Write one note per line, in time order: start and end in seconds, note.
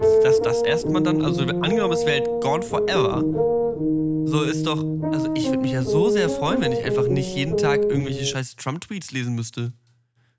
0.00 0.40 A3
0.40 0.81 A#3
0.84 1.26 D#3
1.26 1.66 F3
1.66 2.70 A#3
2.70 2.91 G#3
2.93 3.11 G3
3.11 3.32 D#3
3.34 3.76 A#3
3.76 5.01 D#3
5.02 5.43 D#4
5.43 5.85 C4
5.85 6.26 G#3
6.26 6.47 C#4
6.48 6.62 C4
6.62 6.83 A#3
6.85 7.06 G#3
7.08 7.49 F#3
7.50 7.92 G#3
7.93 8.34 C#3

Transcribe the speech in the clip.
dass das erstmal dann, also angenommen, es wäre halt gone forever, so ist doch, also ich würde mich ja so sehr freuen, wenn ich einfach nicht jeden Tag irgendwelche scheiß Trump-Tweets lesen müsste.